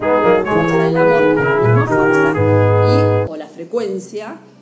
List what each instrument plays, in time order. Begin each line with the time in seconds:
0.00 tuba G#3, trombone B3, horn D#4, trumpet G#4
0.22 tuba F#3, trombone A#3
0.44 trombone G#3, horn G#4, trumpet C#5
0.51 tuba E3
0.69 trombone A#3, horn G4
0.91 trombone B3, horn G#4, trumpet B4
1.15 tuba D#3
1.36 tuba C#3, trumpet A#4
1.42 trombone E4
1.62 tuba A#2, trumpet B4
1.75 trumpet C#5
1.85 tuba D#3, trombone D#4, horn G4, trumpet A#4
2.12 trombone C#4
2.33 tuba G#2, trombone B3, horn D#4, trumpet G#4